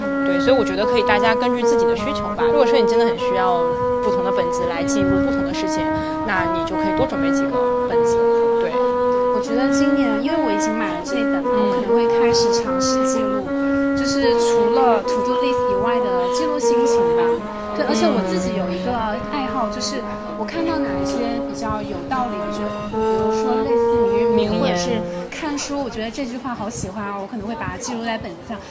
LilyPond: \new Staff \with { instrumentName = "bassoon" } { \time 4/4 \tempo 4 = 76 cis'4 b4 ais8 gis8 ais4 | b2 cis'4 dis'4 | e'8 dis'8 cis'8 b8 ais4 b4 | cis'4 dis'4 cis'8 b8 ais4 |
c'4 cis'4 ais4 b4~ | b4 ais4 gis4 fis4 | gis2 cis2 | gis4 a4 ais4 f4 | }